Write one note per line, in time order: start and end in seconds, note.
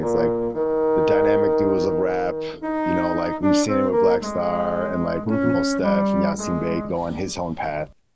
0.00 0.53 A#2
0.53 2.56 D#3
2.61 3.41 D#4
3.41 3.67 D4
3.67 3.91 C4
3.91 4.18 A#3
4.21 5.27 G#3
5.27 5.81 C#4
5.82 6.36 G3
6.37 6.91 G#3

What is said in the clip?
It's like the dynamic duos of rap. You know, like we've seen it with Black Star and like mm-hmm. Mos Def and Yasin Bey go on his own path,